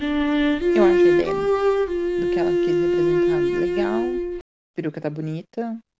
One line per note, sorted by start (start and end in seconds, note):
0.00 0.60 D4
0.60 1.23 F4
1.24 1.87 G4
1.87 4.40 F4